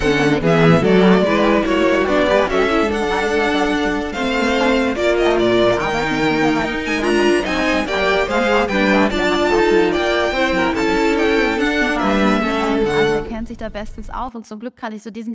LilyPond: <<
  \new Staff \with { instrumentName = "violin" } { \time 4/4 \tempo 4 = 145 fis''4 e''4 d''2 | cis''4 d''4 e''4 fis''4~ | fis''2 f''2 | d''8 dis''8 d''4 g''2~ |
g''8 gis''8 ais''4 gis''4 g''4 | f''4 g''4 a''2 | g''2 a''4 g''4 | fis''4 e''2 fis''4 | }
  \new Staff \with { instrumentName = "violin" } { \time 4/4 a'4 gis'4 a'4 b'4 | fis'4. b'8 a'2~ | a'2 c''2 | ais'1~ |
ais'2 dis''4 d''4 | c''4 b'4 d''4 a'4 | d''4 c''8 ais'8 a'2~ | a'4 b'4 a'2 | }
  \new Staff \with { instrumentName = "viola" } { \time 4/4 cis'4 b4 fis'4 e'4~ | e'4 d'8 g'8 fis'8 e'8 d'4~ | d'2 c'2 | f'2 dis'2~ |
dis'4 f'4 dis'4 g'4 | gis'4 d'4 f'2~ | f'4 e'2. | d'2 cis'4 a4 | }
  \new Staff \with { instrumentName = "cello" } { \time 4/4 d4 e4 fis4 gis4 | ais4 b4 cis'4 d'4~ | d'2 a2 | ais4 ais,4 dis2 |
dis'4 d'4 c'4 ais4 | gis4 g4 d'4 dis'4 | ais4 c'4 cis'2 | d'4 g4 a4 d4 | }
>>